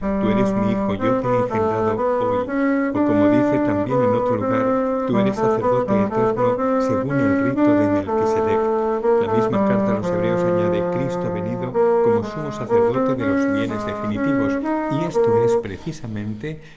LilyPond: \new Staff \with { instrumentName = "bassoon" } { \time 4/4 \tempo 4 = 123 g2 c'8 b8 a4 | b4 cis'4 d'2 | b4 c'4. g8 a8 b8 | g8 a8 b8 c'4 cis'4 d'8~ |
d'8 a2 ais8 a8 g8~ | g8 f2.~ f8 | ais4 gis4 ais8 c'8 cis'4 | gis4 cis'4 dis'4 ais4 | }